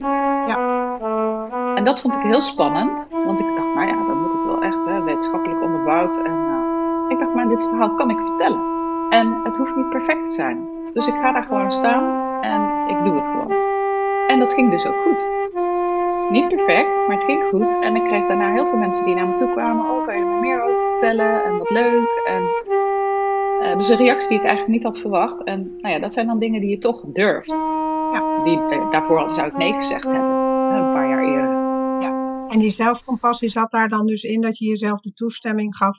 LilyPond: \new Staff \with { instrumentName = "saxophone" } { \time 4/4 \tempo 4 = 59 cis'8 b8 a8 b8 cis'8 d'8 e'4~ | e'1~ | e'2~ e'8. d'8 c'8.~ | c'16 d'4 g'2 f'8.~ |
f'16 g'4 f'2 dis'8 f'16~ | f'16 g'8 gis'8 ais'4 g'4.~ g'16~ | g'16 f'2~ f'8. dis'4~ | dis'4 cis'8 c'2~ c'8 | }